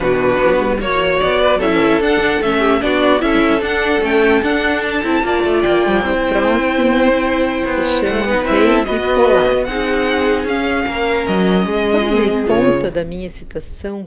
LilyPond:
<<
  \new Staff \with { instrumentName = "violin" } { \time 4/4 \tempo 4 = 149 b'2 cis''4 d''4 | e''4 fis''4 e''4 d''4 | e''4 fis''4 g''4 fis''4 | a''2 g''2~ |
g''1 | fis''4 e''4 dis''2 | fis''2 f''2 | dis''2. cis''4 | }
  \new Staff \with { instrumentName = "violin" } { \time 4/4 fis'2 cis''4. b'8 | a'2~ a'8 g'8 fis'4 | a'1~ | a'4 d''2 c''4~ |
c''1~ | c''8 b'4 a'8 b'2 | gis'2. ais'4~ | ais'4 gis'2. | }
  \new Staff \with { instrumentName = "viola" } { \time 4/4 d'2 fis'2 | e'4 d'4 cis'4 d'4 | e'4 d'4 cis'4 d'4~ | d'8 e'8 f'2 e'4~ |
e'1~ | e'8 dis'8 e'4 fis'2 | dis'2 cis'2~ | cis'2 c'4 f'4 | }
  \new Staff \with { instrumentName = "cello" } { \time 4/4 b,4 b4 ais4 b4 | cis'4 d'4 a4 b4 | cis'4 d'4 a4 d'4~ | d'8 c'8 ais8 a8 ais8 g8 c'4~ |
c'2. b4 | a8 b8 c'4 b2 | c'2 cis'4 ais4 | fis4 gis2 cis4 | }
>>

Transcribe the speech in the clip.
anel no dedo mindinho da mão esquerda. Vamos lá, o próximo se chama o Rei Bipolar. Só me dei conta da minha excitação